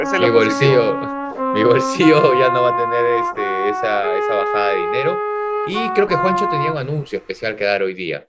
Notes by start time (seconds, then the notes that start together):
0.00 C#4
1.35 C4
2.00 F4
3.36 F#4
4.02 G#4
5.73 F#4
6.09 F4